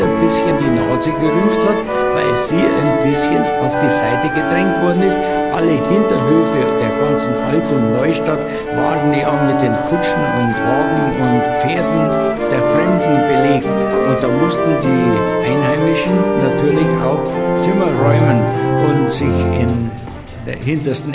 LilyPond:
<<
  \new Staff \with { instrumentName = "flute" } { \time 4/4 \tempo 4 = 97 a'4 b'4 cis''4 d''4 | e''4 fis''4 g''2 | fis''4 e''2.~ | e''2 fis''2 |
g''2 fis''4 e''4 | d''8. e''16 f''4 dis''4 d''4 | c''4 d''8 c''8 ais'4 c''8 ais'8 | a'4 g'2 f'4 | }
  \new Staff \with { instrumentName = "violin" } { \time 4/4 e'2 a'4 b'4 | a'2 b'4 a'4~ | a'1~ | a'1 |
b'4 a'2~ a'8 g'8 | f'4 a'4 g'4 f'8 g'8 | a'2 g'2 | f'2 e'4 c'4 | }
  \new Staff \with { instrumentName = "horn" } { \time 4/4 cis'4 e'2 fis'4 | e'4 d'2 e'4 | d'4 cis'2.~ | cis'2 d'2~ |
d'4 e'4 d'4 cis'4 | d'4. c'8 ais8 c'8 d'8 e'8 | f'8 dis'8 d'2 c'4~ | c'4 d'4 c'8 ais8 a4 | }
  \new Staff \with { instrumentName = "double bass" } { \time 4/4 a4 gis4 a4 b4 | cis'4 d'4 b4 cis'4 | d'4 a2.~ | a2 d'4 cis'4 |
b4 cis'4 d'4 a4 | ais8 a8 d'4 g8 a8 ais4 | f4 fis4 g8 f8 e4 | f4 ais,4 c4 f,4 | }
>>